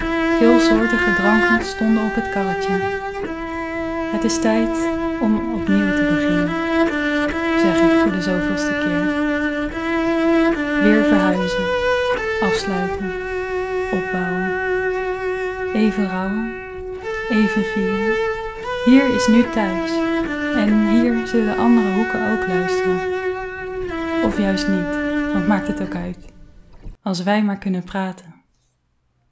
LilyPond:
\new Staff \with { instrumentName = "cello" } { \time 4/4 \tempo 4 = 74 e'4 f'4 g'2 | e'2. d'4 | e'8 d'8 e'4 d'2 | e'4 d'4 b'4 a'8 g'8 |
fis'1~ | fis'4 a'2 b'4 | e'4 d'8 e'8 fis'2~ | fis'4. e'8 d'2 | }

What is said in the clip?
Veelsoortige dranken stonden op het karretje. Het is tijd om opnieuw te beginnen, zeg ik voor de zoveelste keer. Weer verhuizen, afsluiten, opbouwen. Even rouwen, even vieren. Hier is nu thuis en hier zullen andere hoeken ook luisteren. Of juist niet, wat maakt het ook uit, als wij maar kunnen praten.